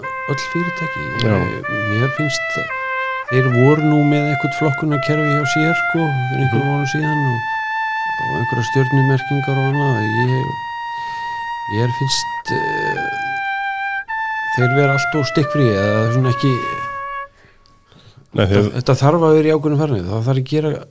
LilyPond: \new Staff \with { instrumentName = "trumpet" } { \time 4/4 \tempo 4 = 111 c''2. d''4 | e''4 c''4 d''8 e''8 f''4~ | f''4 e''4 f''4 g''4~ | g''4 a''2.~ |
a''4 g''4 a''4 ais''4~ | ais''2. a''4 | g''2 a''4 f''4 | e''8 d''4. cis''2 | }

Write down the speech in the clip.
öll fyrirtæki. Já. Ég- mér finnst þeir voru nú með eitthvað flokkunarkerfi hjá sér sko, fyrir einhverjum mm síðan og, og einhverja stjörnumerkingar og annað. Ég, mér finnst uh, þeir vera allt og stikkfrí eða svona ekki Nei, þetta, þetta þarf að vera í ákveðinu farnið það þarf að gera